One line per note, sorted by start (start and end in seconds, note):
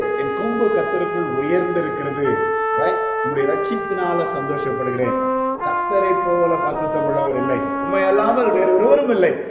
0.00 2.24 G#4
2.24 3.36 A4
3.37 5.02 G4
5.02 5.58 C4
5.60 6.72 F4
6.74 7.30 D#4
7.30 8.41 C#4
8.41 8.97 D#4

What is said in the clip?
என் கொம்பு கர்த்தருக்குள் உயர்ந்திருக்கிறது. ரைட் உங்களுடைய ரட்சிப்பினால சந்தோஷப்படுகிறேன். கத்தரை போல பரிசுத்தம் உள்ளவர் இல்லை. உண்மை அல்லாமல் வேறு ஒருவரும் இல்லை.